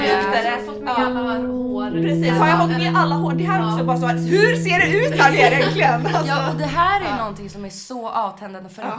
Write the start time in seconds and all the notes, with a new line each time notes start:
0.00 G#3
0.95 B3
1.90 E3
4.78 D#3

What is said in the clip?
luktar Har jag fått med Ja. alla hår? Precis, Ja. har jag fått med alla hår? Det här är också bara så hur ser det ut här nere egentligen? Alltså, Ja och det här är Ja. någonting som är så avtändande för en Ja.